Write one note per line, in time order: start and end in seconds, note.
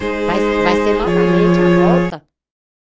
0.00 1.04 G#3
0.00 1.03 D#4
0.00 2.10 G#4
0.00 1.05 C5
1.03 2.10 F3
1.03 2.08 F4
1.03 2.10 C#5